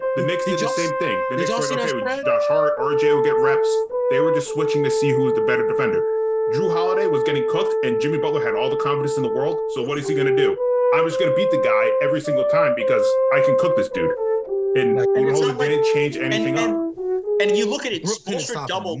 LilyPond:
\new Staff \with { instrumentName = "horn" } { \time 4/4 \tempo 4 = 108 c''1 | d''4 a'2 b'4 | a'1~ | a'1~ |
a'2 g'4 b'4 | c''2 d''4 c''4~ | c''4 b'8 a'8 g'2 | a'4 e'4. fis'8 gis'4 | }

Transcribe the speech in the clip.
The Knicks Did did, the same thing. The did Knicks were like, okay, spread? Josh Hart, RJ will get reps. They were just switching to see who was the better defender. Jrue Holiday was getting cooked, and Jimmy Butler had all the confidence in the world. So what is he going to do? I'm just going to beat the guy every single time because I can cook this dude. And Like- And it's Budenholzer like- didn't change anything and, up. and you look at it, Brooke couldn't Spoelstra stop him. doubled.